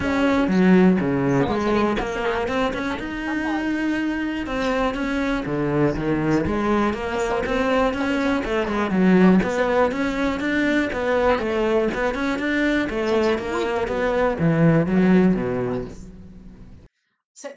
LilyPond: \new Staff \with { instrumentName = "cello" } { \time 4/4 \tempo 4 = 121 cis'4 fis4 cis4 gis4 | ais4 c'8 cis'8 dis'2~ | dis'4 c'4 cis'4 d4 | dis4 gis4 ais4 c'4 |
cis'4 a8 gis8 fis4 b4 | cis'4 d'4 b4 a4 | b8 cis'8 d'4 a4 ais4 | b4 e4 fis4 b,4 | }